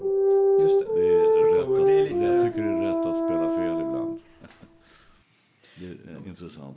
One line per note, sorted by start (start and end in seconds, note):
0.00 0.85 G4
0.85 1.65 A4
1.65 2.07 G4
2.09 2.51 F4
2.51 4.20 E4